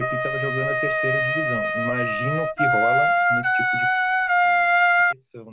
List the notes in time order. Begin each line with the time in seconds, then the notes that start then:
0.00 D#5
2.57 F5
3.43 F#5
4.28 F5